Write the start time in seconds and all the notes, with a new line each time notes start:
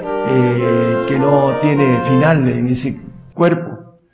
0.00 G3 D4 G4 A#4
0.55 A3 C4 F4 C5
1.16 A#3 D4 D5
1.45 D#4 A#4
1.73 F3 F4 C5
2.03 A4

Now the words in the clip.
eh, que no tiene final en ese cuerpo.